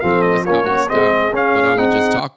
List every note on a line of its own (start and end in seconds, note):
0.00 0.45 F3
0.00 0.46 C4
0.00 0.43 A4
0.00 0.21 F5
0.21 0.43 D#5
0.43 0.89 A#3
0.43 0.64 C#4
0.43 0.65 F4
0.43 0.89 C#5
0.64 0.88 C#4
0.64 0.86 F#4
0.88 1.32 G#3
0.88 1.32 C4
0.88 2.20 G#4
0.88 1.33 D#5
1.32 1.76 C#4
1.32 1.78 F5
1.76 2.20 C4
1.76 2.20 D#4
1.76 2.20 F#5